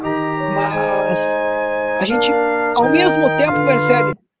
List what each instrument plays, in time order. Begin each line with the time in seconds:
0.00 tuba D#3, trombone G4, horn D#5, trumpet A#5
0.37 horn C#5
0.70 tuba G#3, trombone D#4, horn C5, trumpet G#5
2.09 tuba A#3, trombone D4, horn A#4, trumpet F5
2.79 tuba D#3, trombone D#4, trumpet G5
3.45 tuba D3, trombone F4, horn B4, trumpet F5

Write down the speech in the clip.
mas a gente, ao mesmo tempo, percebe